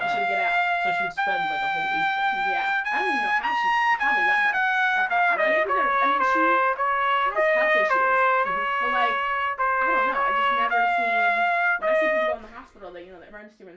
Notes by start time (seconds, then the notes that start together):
0.00 F5
1.16 G5
2.84 G#5
3.42 A#5
3.99 G#5
4.53 F#5
5.09 F5
5.37 D#5
5.67 C#5
6.19 C5
6.77 C#5
7.35 D#5
7.89 C5
8.44 C#5
9.58 C5
10.13 C#5
10.69 F5
11.81 D#5